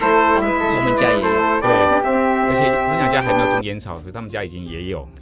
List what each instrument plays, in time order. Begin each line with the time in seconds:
0.00 bassoon A3, saxophone E4, flute A4, trumpet C5
0.41 bassoon G#3, flute B4, trumpet E5
0.59 flute A4
0.84 flute B4
0.97 trumpet D5
1.22 bassoon A3, flute A4, trumpet C5
1.60 bassoon B3, saxophone D4, flute G4, trumpet D5
2.01 saxophone C4, bassoon C4, trumpet E5
3.20 bassoon B3, saxophone D4, trumpet G5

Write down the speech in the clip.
高级。我们家也有， 对。而且生养家还没有种烟草，所以他们家已经也有。